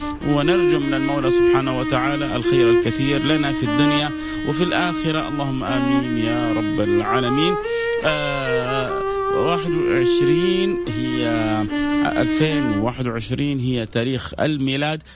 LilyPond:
\new Staff \with { instrumentName = "viola" } { \time 4/4 \tempo 4 = 149 d'8 dis'8 f'4 dis'4 f'4 | dis'2 f'4 dis'4~ | dis'4 d'4 dis'2~ | dis'2 cis'4 dis'4~ |
dis'4 f'8 g'8 gis'4 ais'4 | c''4 ais'8 gis'8 g'2 | f'2. dis'4~ | dis'4 d'4 dis'4 d'4 | }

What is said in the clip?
ونرجو من المولى سبحانه وتعالى الخير الكثير لنا في الدنيا وفي الآخرة. اللهم آمين يا رب العالمين. آه 21 هي 2021 هي تاريخ الميلاد.